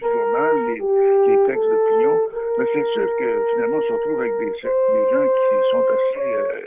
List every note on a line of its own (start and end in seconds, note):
0.01 0.78 A#4
0.79 1.52 G4
1.52 2.29 A4
2.33 4.63 A#4
4.63 6.15 C5
6.15 6.53 C#5